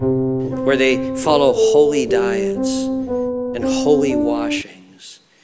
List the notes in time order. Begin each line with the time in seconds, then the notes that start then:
0.00 C3
0.51 C4
1.30 B3
1.54 A3
2.08 G3
2.55 C4
3.07 B3
3.61 C4
4.09 D4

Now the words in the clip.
where they follow holy diets and holy washings